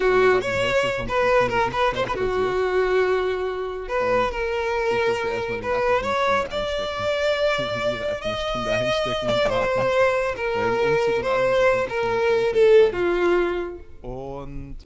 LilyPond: \new Staff \with { instrumentName = "violin" } { \time 4/4 \tempo 4 = 139 fis'4 cis''4. b'4 ais'8 | b'8 c''16 b'16 fis'2.~ | fis'4 b'4 ais'2~ | ais'4 b'4 cis''4 d''4~ |
d''2. dis''4~ | dis''4. d''8 c''2 | ais'2 c''4. ais'8~ | ais'4 a'4 f'2 | }